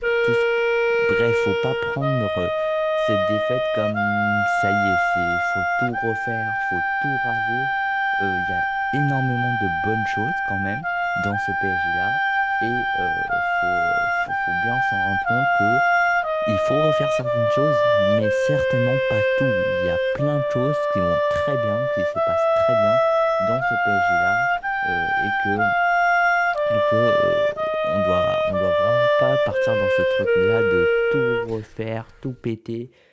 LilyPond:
\new Staff \with { instrumentName = "clarinet" } { \time 4/4 \tempo 4 = 61 ais'2 dis''2 | f''2 g''2~ | g''2. f''8 g''8~ | g''4. f''4 g''4 f''8~ |
f''8 dis''4 d''4 c''4.~ | c''8 d''2 e''4. | f''4 g''4 f''4 d''4 | dis''4 d''4 c''8. ais'4~ ais'16 | }